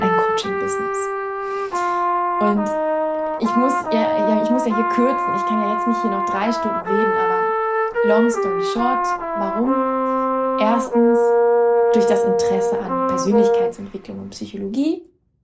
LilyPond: \new Staff \with { instrumentName = "trombone" } { \time 4/4 \tempo 4 = 140 a'4 g'2. | f'2 dis'2 | f'4 dis'2 f'4~ | f'2. e'4 |
a'2~ a'8 ais'4 g'8~ | g'8 f'4 e'4 c'4.~ | c'4. ais2~ ais8~ | ais2 c'4 ais4 | }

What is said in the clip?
ein Coaching-Business. Und ich muss ja, ja, ich muss ja hier kürzen. Ich kann ja jetzt nicht hier noch drei Stunden reden, aber long story short, warum? Erstens durch das Interesse an Persönlichkeitsentwicklung und Psychologie.